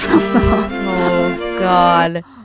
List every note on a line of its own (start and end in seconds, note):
0.00 0.69 G3
0.00 0.67 A#3
0.00 0.69 G4
0.00 0.69 E5
0.67 1.36 A3
0.67 1.36 C4
0.67 2.07 F4
0.67 1.38 F5
1.36 2.05 A#3
1.36 1.72 A#3
1.36 2.07 D5
1.73 2.07 C4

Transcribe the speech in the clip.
Alltså. Oh god.